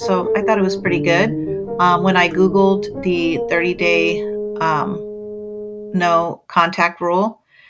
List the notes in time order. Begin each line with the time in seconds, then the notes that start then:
0.00 A#3
0.22 A3
0.40 G3
0.85 D3
1.27 D#3
1.45 G3
1.67 A#3
1.87 G#3
2.07 G3
2.28 D#3
2.48 G#3
2.94 C#4
3.13 C4
3.33 A#3
3.77 G#3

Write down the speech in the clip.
So I thought it was pretty good. Um, when I Googled the 30 day um, no contact rule,